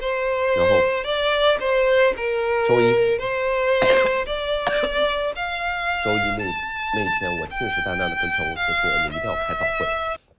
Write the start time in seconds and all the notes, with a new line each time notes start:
0.00 C5
1.04 D5
1.60 C5
2.16 A#4
3.18 C5
4.26 D5
5.35 F5
6.38 A5
7.50 G5
8.55 F5
9.10 E5